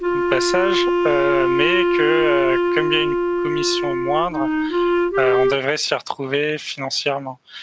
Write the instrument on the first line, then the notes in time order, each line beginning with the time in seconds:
clarinet
0.00 F4
4.29 D#4
4.69 F4
5.10 G4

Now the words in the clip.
passages, mais que comme il y a une commission moindre, euh, on devrait s'y retrouver financièrement.